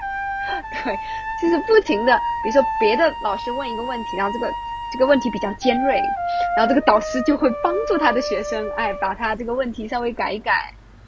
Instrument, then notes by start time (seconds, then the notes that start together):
flute
0.00 G5
0.61 A5
1.85 A#5
2.42 A5
3.03 A#5
5.60 G5
6.16 F5
6.77 D#5
7.38 D5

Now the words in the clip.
对，就是不停的，比如说别的老师问一个问题，然后这个这个问题比较尖锐，然后这个导师就会帮助他的学生，哎，把他这个问题稍微改一改，